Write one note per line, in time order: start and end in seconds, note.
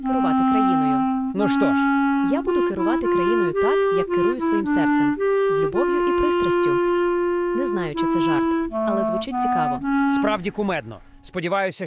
0.00 1.35 C4
1.35 2.44 C#4
2.44 2.71 F4
2.75 3.01 E4
3.01 3.52 F4
3.52 4.06 G4
4.07 4.34 F4
4.37 4.62 E4
4.62 5.16 D4
5.16 5.71 G4
5.71 7.89 F4
7.93 8.69 E4
8.69 9.24 A3
9.29 9.79 B3
9.79 10.33 C#4